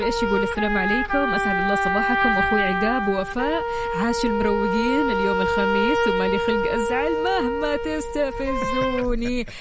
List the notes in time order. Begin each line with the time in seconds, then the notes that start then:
0.00 A#4
0.55 G#4
1.08 G4
3.38 A#4
8.45 C5